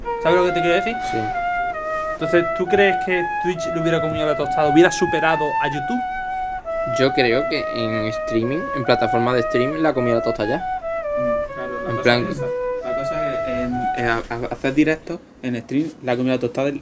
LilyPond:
\new Staff \with { instrumentName = "flute" } { \time 4/4 \tempo 4 = 136 ais'4 f''4 fis''4 f''4 | dis''4 e''4 fis''4 gis''4 | e''2 fis''4 gis''4 | a''4 fis''2 e''4 |
fis''8 e''8 dis''2 cis''4 | fis''4 dis''4 cis''8 dis''8 e''8 gis''8 | fis''8 e''8 d''4 cis''2 | b'4 e''2 fis''4 | }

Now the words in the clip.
¿Sabes lo que te quiero decir? Sí. Entonces, ¿tú crees que Twitch le hubiera comido la tostada, hubiera superado a YouTube? Yo creo que en streaming, en plataforma de streaming, la comida la tosta ya. Claro, la En plan- es esa. La cosa es que en, en a- a- hacer directos en stream, la comida tostada,